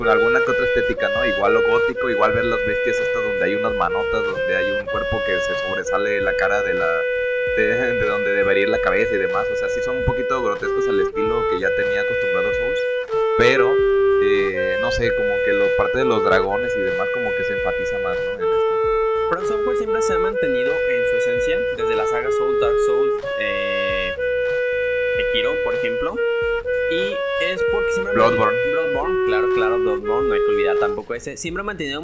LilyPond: \new Staff \with { instrumentName = "clarinet" } { \time 4/4 \tempo 4 = 62 ais'8 b'8 cis''8 ais'8 b'2 | ais'8 c''8 cis''4 b'2~ | b'2. g'8 a'8 | b'4. a'8 g'4 c''8 b'8~ |
b'8 a'8 b'2 a'4 | gis'8 a'8 b'4. a'8 gis'4 | cis''4 b'2 ais'8 b'8 | cis''8 ais'8 b'4 fis'4 gis'4 | }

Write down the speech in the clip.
alguna que otra estética, ¿no? Igual lo gótico, igual ver las bestias estas donde hay unas manotas, donde hay un cuerpo que se sobresale la cara de la... De, de donde debería ir la cabeza y demás, o sea, sí son un poquito grotescos al estilo que ya tenía acostumbrado Souls, pero eh, no sé, como que lo parte de los dragones y demás como que se enfatiza más, ¿no? En esta. From Software siempre se ha mantenido en su esencia, desde la saga Souls, Dark Souls, eh, Sekiro, por ejemplo. Y es porque siempre Bloodborne. mantenido- Bloodborne, claro, claro, Bloodborne, no hay que olvidar tampoco ese. Siempre ha mantenido